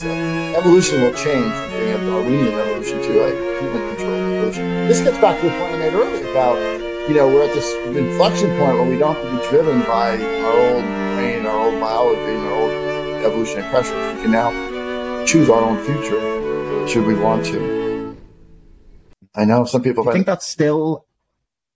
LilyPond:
<<
  \new Staff \with { instrumentName = "violin" } { \time 4/4 \tempo 4 = 106 gis''4 fis''4 e''4 dis''4~ | dis''4 cis''2 dis''4 | f''2. dis''4 | d''2 c''2 |
d''4 e''4 f''4 e''4~ | e''4 d''2. | e''4 fis''4 d''2 | cis''4 b'2 a'4 | }
  \new Staff \with { instrumentName = "violin" } { \time 4/4 cis''4. c''8 cis''2 | c''4 gis'4 ais'2 | a'4 ais'2 c''4 | ais'2 a'2 |
ais'2 a'4 ais'4 | a'1~ | a'8 g'8 fis'2 e'4~ | e'4 fis'4 e'2 | }
  \new Staff \with { instrumentName = "viola" } { \time 4/4 e'4 fis'4 gis'4 a'8 fis'8 | dis'8 gis'16 fis'16 f'2 fis'4 | c'4 cis'8 dis'8 f'2~ | f'1~ |
f'4 g'4 cis'8 d'4. | cis'4 fis'2. | cis'2 b2 | a4. gis16 fis16 gis4 cis'4 | }
  \new Staff \with { instrumentName = "cello" } { \time 4/4 e4 dis4 cis4 fis4 | gis4 cis4 ais8 gis8 fis4 | f4 ais8 c'8 cis'4 a4 | ais2 f2 |
ais4 a8 g8 a4 g4 | a4 d2. | a4 ais4 b4 gis4 | a4 d4 e4 a,4 | }
>>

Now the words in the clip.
So evolution will change from being a Darwinian evolution to a human controlled evolution. This gets back to the point I made earlier about, you know, we're at this inflection point where we don't have to be driven by our old brain, our old biology, and our old evolutionary pressures. We can now choose our own future should we want to. I know some people I think that's still,